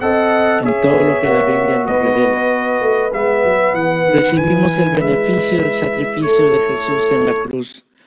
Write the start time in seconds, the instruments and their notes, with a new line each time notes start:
0.00 tuba C4, trombone A4, horn D#5, trumpet F#5
0.61 tuba C#4, trombone G#4, horn C#5, trumpet E5
0.91 tuba B3
1.23 tuba A#3, trombone F#4
1.86 tuba B3, horn B4, trumpet D#5
2.80 tuba A3
3.13 tuba G#3, trombone B3, trumpet E5
3.43 tuba F#3
3.73 tuba E3, trumpet F#5
4.04 tuba D#3
4.36 tuba E3, trombone E4, trumpet G#5
5.00 tuba G#3, trumpet E5
6.22 tuba A3, horn A4, trumpet C#5